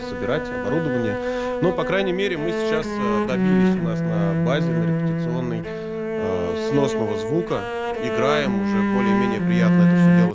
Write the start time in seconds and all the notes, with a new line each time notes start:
0.00 B3
2.35 A3
2.82 G#3
3.30 F#3
3.77 E3
5.63 A3
7.48 A#3
7.95 A3
8.44 G3
9.38 F3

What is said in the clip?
собирать оборудование. Но, по крайней мере, мы сейчас э, добились у нас на базе, на репетиционной, э, сносного звука играем, уже более-менее приятно это все дело